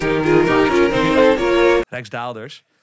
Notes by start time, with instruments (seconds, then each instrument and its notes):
0.00 cello D#3, viola D#4, violin G4 A#4
0.23 viola F4, violin G#4
0.47 cello D#4, viola G4, violin A#4
0.68 cello C#4, viola F4
0.90 cello C4, viola D#4, violin C5
1.16 violin A4
1.37 cello A#3, viola F4, violin A#4 C#5